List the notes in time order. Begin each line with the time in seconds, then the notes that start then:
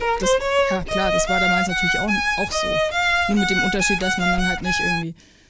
0.00 A#4
0.22 C5
0.40 C#5
0.88 D#5
1.26 F5
1.68 F#5
2.07 G#5
2.51 D#5
2.91 F5
3.36 F#5
3.79 G#5
4.01 F#5
4.19 F5
4.38 F#5
4.63 G#5